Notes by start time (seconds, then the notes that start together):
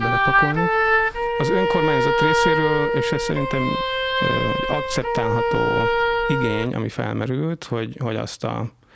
0.00 G4
0.55 A4
1.14 A#4
3.34 C5
5.03 A#4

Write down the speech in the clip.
belepakolni. Az önkormányzat részéről, és ez szerintem egy akceptálható igény, ami felmerült, hogy, hogy azt a